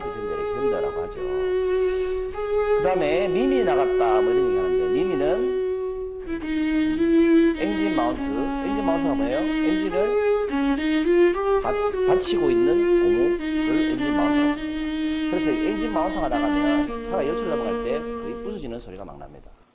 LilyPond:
\new Staff \with { instrumentName = "viola" } { \time 4/4 \tempo 4 = 103 gis'2 fis'2 | gis'4 fis'2.~ | fis'2~ fis'8. e'16 dis'4 | e'4 dis'4 cis'2 |
dis'4 gis'4 cis'8 dis'8 f'8 g'8 | gis'8 fis'8 f'2 dis'4 | d'4 dis'2. | d'4 ais2. | }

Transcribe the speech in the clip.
뒤휀다 이렇게 fender라고 하죠. 그 다음에 미미 나갔다 뭐 이런 얘기 하는데 미미는 음, engine mount. Engine mount가 뭐예요? 엔진을 받, 받치고 있는 고무를 engine mount라고 합니다. 그래서 engine mount가 나가면 차가 요철 넘어갈 때 거의 부서지는 소리가 막 납니다.